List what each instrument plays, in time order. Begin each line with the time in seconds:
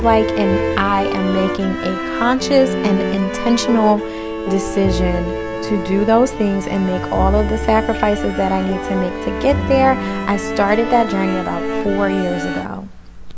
0.00 cello A3, viola E4, violin A4 C5
0.78 cello B3, viola D4, violin G4 D5
1.20 violin F4
1.59 cello C4, viola C4, violin E4 E5
2.37 cello F#3, violin A4 D5
3.15 cello G#3, viola B3, violin B4
3.58 viola E4
3.97 cello A3, violin A4 C#5
5.53 cello A2
6.31 cello D3, viola D4, violin F#5
7.91 cello D4
8.31 cello C#4
8.69 cello B3, violin B4
9.08 cello A3
9.47 cello G3, violin E5
10.28 cello A3, viola C#4, violin A4
10.66 cello B3, viola D4
11.06 cello C#4, viola E4
11.46 cello A3, viola C#4
11.85 cello D4, viola D4, violin F#5
12.26 viola C#4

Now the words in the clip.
like. And I am making a conscious and intentional decision to do those things and make all of the sacrifices that I need to make to get there. I started that journey about four years ago.